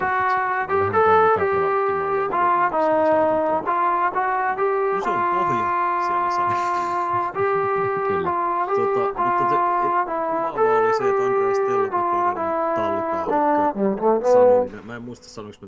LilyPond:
\new Staff \with { instrumentName = "trombone" } { \time 4/4 \tempo 4 = 131 fis'4. g'8 a'4 g'4~ | g'4 f'4 dis'2 | f'4 fis'4 g'4 f'4~ | f'1 |
g'2 f'4 g'4 | f'2 e'4 a'4 | g'2 f'4 e'4~ | e'4 d'4 g8 a8 b4 | }